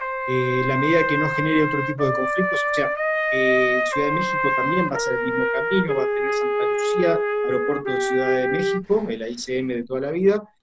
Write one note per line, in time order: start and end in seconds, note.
0.00 1.97 C5
1.98 2.96 D5
2.96 3.92 D#5
3.92 4.90 C5
4.93 5.88 A#4
5.88 7.85 G#4
7.85 8.83 G4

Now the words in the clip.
Eh, la medida que no genere otro tipo de conflictos, o sea, eh, Ciudad de México también va a ser el mismo camino, va a tener Santa Lucía, Aeropuerto de Ciudad de México, el ICM de toda la vida,